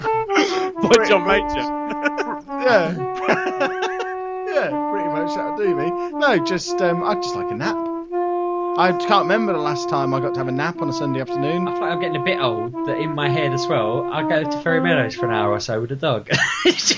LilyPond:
\new Staff \with { instrumentName = "saxophone" } { \time 4/4 \tempo 4 = 123 a'8 g'8 fis'8 e'8 d'2~ | d'4 cis'4 fis'2~ | fis'4. d'2 f'8~ | f'8 d'8 e'8 f'2 e'8~ |
e'8 f'2.~ f'8~ | f'2 e'4 f'4~ | f'2 e'4 f'4~ | f'4 dis'8 d'8 c'4 f'4 | }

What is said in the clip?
By John Major. Yeah, yeah, pretty much that'll do me. No, just um, I'd just like a nap. I can't remember the last time I got to have a nap on a Sunday afternoon. I feel like I'm getting a bit old. That in my head as well, I go to Ferry Meadows for an hour or so with a dog. it's